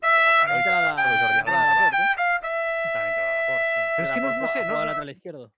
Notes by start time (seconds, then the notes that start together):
0.02 E5
0.46 F5
0.96 G5
1.46 A5
1.92 G5
2.17 F5
2.42 E5